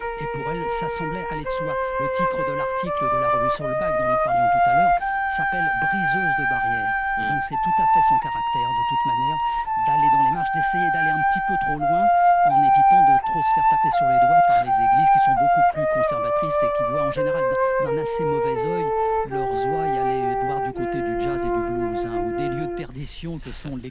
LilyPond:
\new Staff \with { instrumentName = "flute" } { \time 4/4 \tempo 4 = 84 ais'2 c''2 | d''4 dis''4 f''4 g''4~ | g''2~ g''8 a''4 ais''8~ | ais''4. a''4 g''4.~ |
g''8 f''4 g''4 a''4 f''8~ | f''8 g''4 f''8 dis''8 d''4. | c''4 ais'4 a'4 g'4~ | g'4 f'2. | }